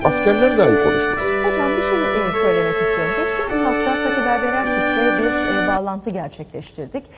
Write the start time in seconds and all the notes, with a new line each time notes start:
0.00 B3 D4 D5 G5
0.59 A3 F#5
1.16 G3 B4 E5
2.31 A3 A4 C#5
3.48 D4 D5 F#5
4.08 C#4
4.63 B3 D4 G5
5.22 F#5